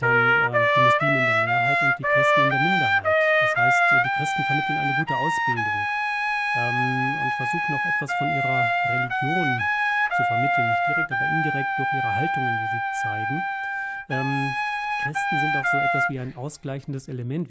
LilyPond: \new Staff \with { instrumentName = "trumpet" } { \time 4/4 \tempo 4 = 119 ais'4 d''4 e''4 f''4 | d''4 g''4 dis''4 f''4 | g''2 ais''4 gis''4~ | gis''1 |
f''2 fis''4 gis''4 | f''2 g''2~ | g''1 | gis''2 g''4 f''4 | }